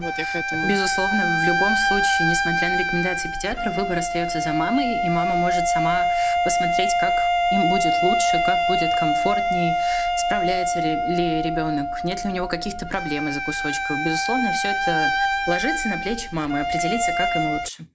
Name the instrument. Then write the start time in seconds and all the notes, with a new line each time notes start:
violin
0.00 G5
3.56 F5
12.93 G5
16.49 F5